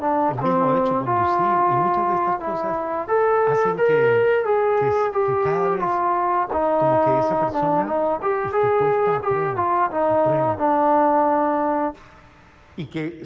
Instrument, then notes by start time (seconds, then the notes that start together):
trombone
0.00 D4
0.41 C4
1.05 F4
2.40 E4
3.07 A4
3.77 A#4
4.44 G#4
5.12 G4
5.79 F4
6.52 D#4
7.52 D4
7.86 D#4
8.22 G4
8.52 G#4
9.22 G4
9.56 F4
9.90 D#4
10.58 D4